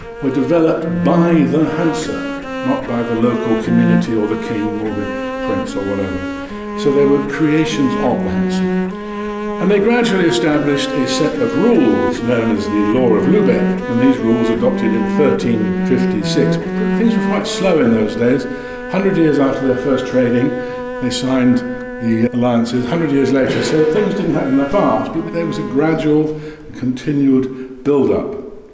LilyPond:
\new Staff \with { instrumentName = "cello" } { \time 4/4 \tempo 4 = 74 ais4 f4 ais8 cis'8 c'8 ais8 | a8 f8 ais4 c'4 cis'4 | gis4 ais8 gis8 fis4 gis4 | ais4 c'4 cis'8 b8 ais8 gis8 |
fis4 b8 a8 g4 fis4 | e8 fis8 g8 a8 b2~ | b1 | ais4 b4 cis'4 gis4 | }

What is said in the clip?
were developed by the Hansa, not by the local community or the king or the prince or whatever. So they were creations of the Hansa. And they gradually established a set of rules known as the Law of Lubeck, and these rules adopted in 1356. Things were quite slow in those days. 100 years after their first trading, they signed the alliances. 100 years later, so things didn't happen that fast, but there was a gradual, continued build up.